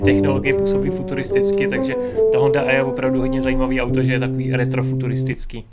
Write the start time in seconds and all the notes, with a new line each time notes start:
0.00 G2
0.44 G3
0.85 F#3
1.29 G3
1.74 C4
1.90 B3
2.14 A3
2.57 B3
3.01 C4
3.88 C3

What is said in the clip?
technologie působí futuristicky, takže ta Honda E je opravdu hodně zajímavý auto, že je takový retrofuturistický.